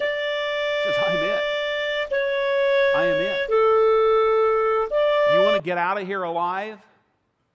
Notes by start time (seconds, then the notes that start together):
0.00 D5
2.11 C#5
3.48 A4
4.90 D5